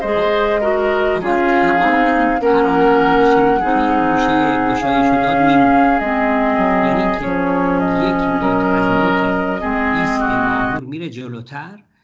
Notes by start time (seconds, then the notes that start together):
0.00 G#3 G#4 C5 D#5
0.60 F#4 A#4
1.20 C#4 F4 G#4 F5
1.78 C4 D#4
2.40 A#3 C#4 A#4 F#5
3.59 C4 D#4 G#4
4.80 C#4 F5
5.99 G#3 C4 D#5
6.57 F#3
7.18 F3 C#4 C#5
7.79 D#5
8.41 F#3 A#4
9.59 G#3 C4 G#4
10.19 F#4